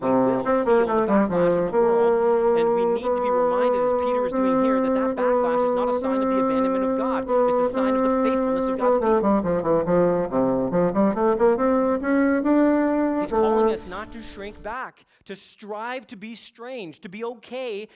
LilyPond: \new Staff \with { instrumentName = "bassoon" } { \time 4/4 \tempo 4 = 140 c4 c'8 ais8 a8 g8 f4 | ais2. b4~ | b2 c'2 | b2 c'2~ |
c'4 b4 c'2~ | c'8 b8 a8 g8 f8 e8 f4 | c4 f8 g8 a8 ais8 c'4 | cis'4 d'2 a4 | }